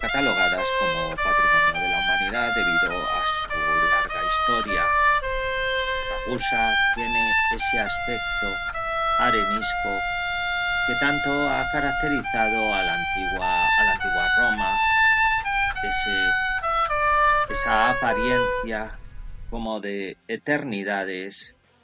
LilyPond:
\new Staff \with { instrumentName = "oboe" } { \time 4/4 \tempo 4 = 103 f''4 c''4 d''4 g''4 | f''4 dis''4 d''4 dis''4 | d''4 c''2 g''4 | a''4 g''8 f''4. e''4~ |
e''8 f''2.~ f''8~ | f''4 g''2 a''4 | fis''4 a''4. g''8 fis''4~ | fis''8 e''8 d''4 cis''4 b'4 | }